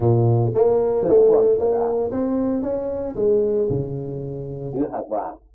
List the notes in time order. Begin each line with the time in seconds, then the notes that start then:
0.00 A#2
0.54 A#3
1.09 A3
1.58 A#3
2.11 C4
2.62 C#4
3.15 G#3
3.69 C#3